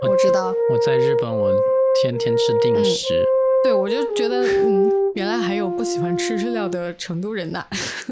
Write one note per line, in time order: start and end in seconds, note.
0.00 0.41 C5
0.41 1.27 A#4
1.28 2.12 C5
2.12 2.97 A#4
3.03 3.87 C5
3.87 4.08 A#4
4.08 4.28 G#4
4.28 5.14 G4
5.14 6.86 F4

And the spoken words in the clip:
我知道我在日本，我天天吃定时。对，我就觉得，嗯，原来还有不喜欢吃日料的成都人呐。